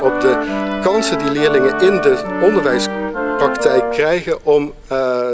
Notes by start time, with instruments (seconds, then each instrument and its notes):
0.00 bassoon B3, clarinet D4, oboe F#4, flute D5
0.24 bassoon A3
0.45 bassoon G3, oboe B4, flute E5
0.87 bassoon A3, clarinet C#4, oboe A4
1.11 oboe E4
1.35 bassoon D3, clarinet A3, oboe F#4, flute D5
2.22 bassoon F#3, clarinet D4, oboe A4
2.67 bassoon G3, oboe G4, flute A#4
2.90 clarinet D#4
3.12 bassoon A3, clarinet D4, oboe F4, flute C5
3.36 clarinet C4
3.56 bassoon A#3, clarinet A#3, flute D5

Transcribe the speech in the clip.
op de kansen die leerlingen in de onderwijspraktijk krijgen om uh,